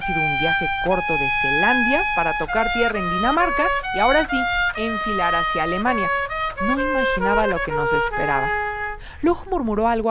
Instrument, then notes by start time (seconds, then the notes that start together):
oboe
0.00 G5
0.89 G#5
2.48 F5
2.93 D#5
3.38 C#5
3.82 F#5
4.28 F5
4.74 D#5
5.85 C#5
6.29 D#5
6.56 C#5
6.76 C5
7.19 A#4
7.42 C5
7.55 C#5
7.69 A#4
8.11 G#4